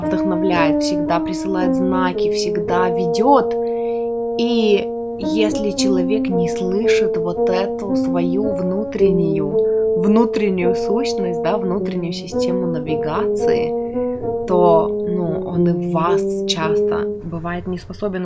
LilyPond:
\new Staff \with { instrumentName = "tuba" } { \time 4/4 \tempo 4 = 112 dis'4 d'4 dis'4 c'4 | gis4 ais2.~ | ais4.~ ais16 dis'8 cis'8 c'4 ais16~ | ais8. a4 ais4 c'4 cis'16~ |
cis'8. g4 a2 ais16~ | ais2 fis4 b4 | ais8 gis8 ais4 b8 ais8 gis4~ | gis8 fis8 f4 g4 gis4 | }